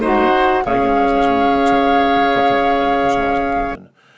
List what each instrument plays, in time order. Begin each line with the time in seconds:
0.00 bassoon D#4, clarinet F#4, oboe C5, flute F#5
0.64 bassoon C#4, clarinet G#4, oboe C#5, flute F5